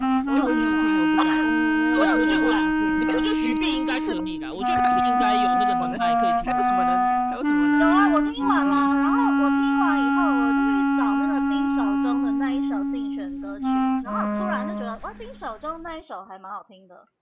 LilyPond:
\new Staff \with { instrumentName = "clarinet" } { \time 4/4 \tempo 4 = 128 c'8 cis'8 dis'2.~ | dis'1~ | dis'4.~ dis'16 b2~ b16~ | b8. ais4 b2 d'16~ |
d'4.~ d'16 cis'2~ cis'16~ | cis'1~ | cis'1~ | cis'4 c'4 gis2 | }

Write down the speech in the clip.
我也 没有听，我不敢。对啊，我觉得我，我觉得徐碧应该可以啦。我觉得碧碧应该有那个 能耐可以听。还有什么能？还有什么能？有啊，我听完了，然后我听完以后，我就去找那个丁守中的那一首竞选歌曲，然后突然就觉得，哇，丁守中那一首还蛮好听的。